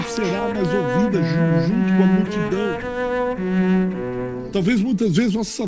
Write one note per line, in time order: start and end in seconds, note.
0.00 0.55 A#3
0.55 1.11 B3
1.12 1.68 E3
1.69 2.26 F#3
2.26 2.52 G#3
2.52 2.80 A#3
2.81 3.36 B3
3.36 3.92 F#3
3.94 4.50 B2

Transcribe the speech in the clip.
será mais ouvida junto com a multidão. Talvez muitas vezes nossa